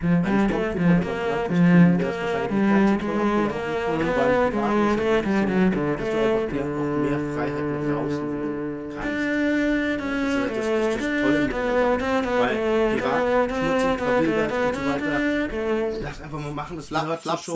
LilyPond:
\new Staff \with { instrumentName = "cello" } { \time 4/4 \tempo 4 = 120 f8 g8 a8 f8 ais4 f4 | ais4 g4 gis4 ais4 | b4 gis4 a8 g8 fis8 d8 | a4 d2.~ |
d2 d'2 | cis'4 a4 d'4 b4 | c'8 b8 a4 b4 c'4 | b8 a8 b8 cis'8 d'4 a4 | }